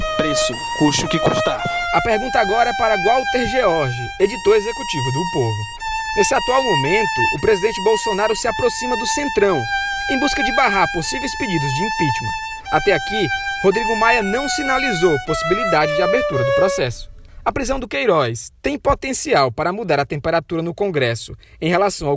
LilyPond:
\new Staff \with { instrumentName = "violin" } { \time 4/4 \tempo 4 = 114 dis''4 ais''4 dis''4 f''4 | g''1 | ais''2. a''4 | ais''4 a''4 ais''2 |
a''2 g''2~ | g''4 a''2. | g''2 a''4 fis''4~ | fis''4 e''4 d''4 cis''4 | }